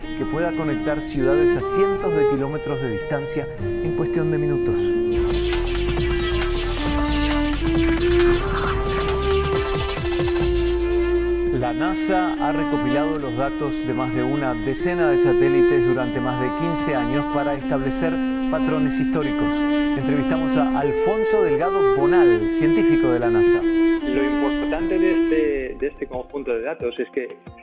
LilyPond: \new Staff \with { instrumentName = "viola" } { \time 4/4 \tempo 4 = 75 dis'4. f'8 g'8 gis'8 ais'4~ | ais'8 f'2.~ f'8~ | f'8 d'4 e'8 f'8 g'4.~ | g'8 f'2 dis'4 d'8~ |
d'8 dis'2 f'4. | d'2 c'2 | d'4 c'4 a'4 g'8 f'8 | e'4 f'8 e'8 d'4 e'4 | }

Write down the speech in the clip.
que pueda conectar ciudades a cientos de kilómetros de distancia en cuestión de minutos. La NASA ha recopilado los datos de más de una decena de satélites durante más de 15 años para establecer patrones históricos. Entrevistamos a Alfonso Delgado Bonal, científico de la NASA. Lo importante de este, de este conjunto de datos es que